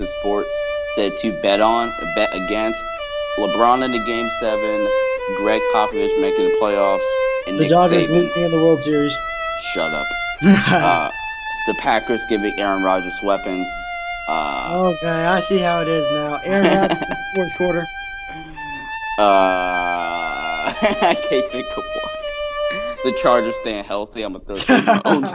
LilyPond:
\new Staff \with { instrumentName = "violin" } { \time 4/4 \tempo 4 = 81 d''2 e''2 | d''4 e''4 c''4 b'4 | a'4 c''4 d''2 | e''4 f''4 g''4 a''4 |
g''2 f''2 | dis''4 d''4 g''2~ | g''4 a''4 g''4 f''4 | dis''8 d''8 dis''4 d''4 c''4 | }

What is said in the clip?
in sports that to bet on, bet against. LeBron in the game seven, Gregg Popovich making the playoffs, and the Nick Dodgers Saban in the World Series. Shut up. uh, the Packers giving Aaron Rodgers weapons. Uh, okay, I see how it is now. Aaron Rodgers fourth quarter. Uh, I can't think of one. The Chargers staying healthy. I'm a third